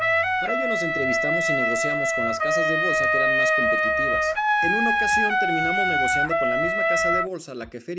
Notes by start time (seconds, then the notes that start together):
0.00 E5
0.23 F#5
0.48 E5
2.39 D#5
4.35 G#5
5.29 F#5
6.29 E5